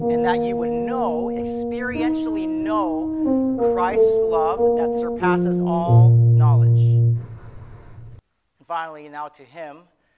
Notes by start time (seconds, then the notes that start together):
0.00 A#3
1.94 D#4
3.25 C4
3.58 A#3
3.92 A3
4.56 A#3
5.20 F3
5.88 A#2